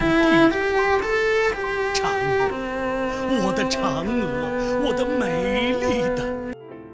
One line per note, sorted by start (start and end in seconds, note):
0.00 0.50 E4
0.50 1.01 G4
1.02 1.52 A4
1.53 2.50 G4
2.50 4.01 C4
4.06 6.53 B3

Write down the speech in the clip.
地呀！嫦娥，我的嫦娥，我的美丽的